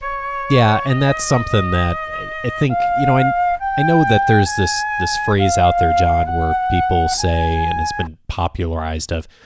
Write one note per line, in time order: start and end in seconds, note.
0.01 0.88 C#5
0.88 2.67 D#5
2.69 3.58 F5
3.59 4.45 G5
4.45 5.34 G#5
5.38 6.25 F5
6.25 7.14 F#5
7.16 8.06 G#5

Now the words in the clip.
Yeah, and that's something that I think you know. I I know that there's this this phrase out there, John, where people say, and it's been popularized of,